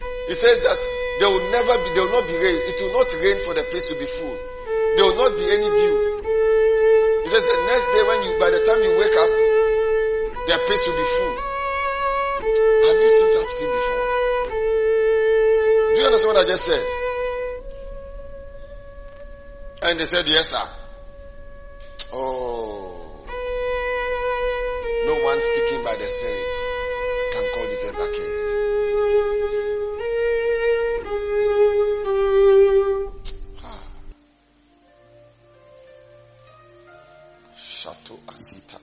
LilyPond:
\new Staff \with { instrumentName = "viola" } { \time 4/4 \tempo 4 = 58 b'1~ | b'8 a'8 gis'4 a'4 b'4 | a'2 b'4 cis''4 | a'4 b'4 a'2 |
b'4 cis''2.~ | cis''2~ cis''8 b'4. | ais'4 b'2 gis'4~ | gis'4 ais'4 gis'4 g'4 | }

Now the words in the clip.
He says that they will never be, there will not be rain. It will not rain for the pits to be full. There will not be any dew. He says the next day when you, by the time you wake up, the pits will be full. Have you seen such thing before? Do you understand what I just said? And they said, yes, sir. Oh. No one speaking by the Spirit can call Jesus accursed.